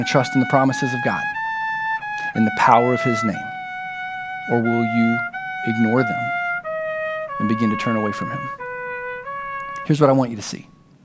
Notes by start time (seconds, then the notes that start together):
0.00 F#5
0.69 G#5
1.34 A5
2.00 G#5
2.34 F#5
2.65 E5
3.33 F#5
4.64 F5
5.32 F#5
5.96 F5
6.64 D#5
7.28 C#5
8.58 B4
9.24 C#5